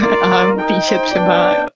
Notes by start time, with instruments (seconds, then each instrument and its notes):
0.00 tuba A#3, trombone F4, horn A#4, trumpet D5
0.56 tuba D#4, trombone D#4, trumpet G5
0.85 horn C5
1.10 tuba B3, trombone D4, horn D5